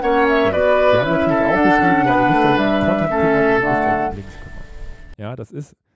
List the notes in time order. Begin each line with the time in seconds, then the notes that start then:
0.00 A#3 C#4 C#5 F#5
0.28 E5
0.51 B3 F#4 B4 D5
0.99 C#4 E4 E5
1.29 A4
1.53 D4 F#5
1.79 C#4
2.05 B3 B4
2.31 A3
2.56 G3 E5
3.09 A3 C#4 A4
3.59 D3 A3 F#5